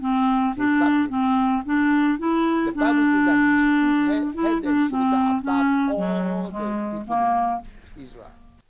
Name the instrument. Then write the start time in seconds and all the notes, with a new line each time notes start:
clarinet
0.00 C4
0.56 D4
1.08 C4
1.65 D4
2.18 E4
2.74 D4
4.34 E4
4.62 D4
4.89 C4
5.41 C#4
5.94 F#3
6.50 G#3
7.07 A#3